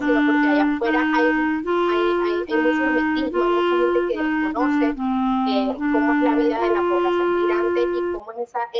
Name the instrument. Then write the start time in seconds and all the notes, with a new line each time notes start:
clarinet
0.00 D4
0.82 D#4
1.63 F4
2.48 D#4
3.30 F4
4.12 D#4
4.54 D4
4.95 C4
5.76 D4
6.57 F4